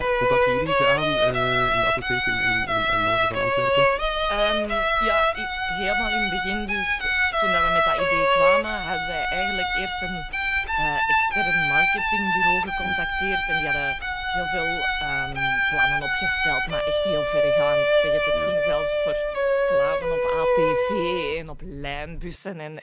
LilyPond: \new Staff \with { instrumentName = "violin" } { \time 4/4 \tempo 4 = 90 b'4 cis''8 dis''8 e''4 fis''4 | e''4 cis''4 dis''4 e''4 | fis''2 gis''8 fis''8 e''4 | cis''4 fis''2~ fis''8 g''8 |
a''4 g''4 a''4 g''4~ | g''4 fis''2 g''4 | fis''4 d''2.~ | d''4 cis''4 b'2 | }